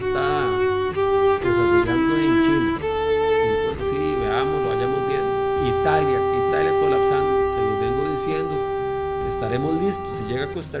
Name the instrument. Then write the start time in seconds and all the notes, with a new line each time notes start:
violin
0.00 F#4
0.94 G4
1.43 F4
1.86 E4
2.81 A4
3.79 G4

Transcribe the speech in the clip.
está desarrollando en China. Y bueno, sí, veamos, lo vayamos viendo. Italia, Italia colapsando, se los vengo diciendo, estaremos listos. Si llega a Costa